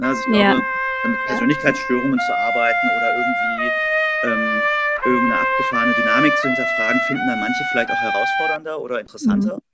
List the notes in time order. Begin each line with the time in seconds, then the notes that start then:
0.02 C5
2.16 F5
3.57 D#5
4.26 D5
5.02 C5
5.72 D5
6.42 E5
7.14 F#5
7.87 G5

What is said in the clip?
Ne? Also ich glaube, mit Persönlichkeitsstörungen zu arbeiten oder irgendwie ähm, irgendeine abgefahrene Dynamik zu hinterfragen, finden dann manche vielleicht auch herausfordernder oder interessanter.